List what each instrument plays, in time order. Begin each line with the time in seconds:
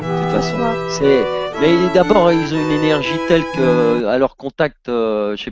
0.00 double bass E3, clarinet B3, saxophone G4, violin E5
0.50 clarinet G4, saxophone B4
1.00 double bass B3, clarinet F#4, violin D5
1.50 double bass C#4, clarinet E4, saxophone A4, violin E5
1.99 clarinet D4, double bass D4, violin F#5
2.27 clarinet E4, violin G5
2.51 double bass D#4, clarinet F#4, saxophone B4, violin A5
3.01 clarinet E4, double bass E4, violin G#5
3.52 double bass E3, clarinet D4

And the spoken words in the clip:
Toute façon. C'est, mais d'abord, ils ont une énergie telle que, à leur contact, euh, je sais